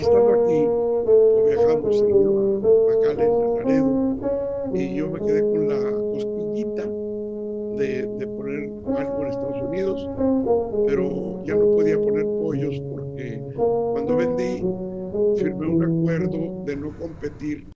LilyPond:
\new Staff \with { instrumentName = "tuba" } { \time 4/4 \tempo 4 = 115 ais2 a4 ais8 gis8 | g4 a4 ais4 c'4 | cis'4 fis4 gis2~ | gis1~ |
gis4 cis'2~ cis'8 c'8 | ais8 gis8 fis4 gis2 | cis2 ais4 b4 | fis4 gis8 fis8 e4 fis4 | }